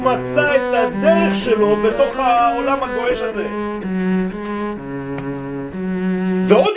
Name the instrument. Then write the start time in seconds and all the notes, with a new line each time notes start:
cello
0.00 B2
0.47 B3
0.92 G3
1.44 G#3
1.91 A#3
2.13 C4
2.39 C#4
2.82 B3
3.12 A3
3.34 G#3
3.83 F#3
4.31 G#3
4.76 C#3
5.71 F#3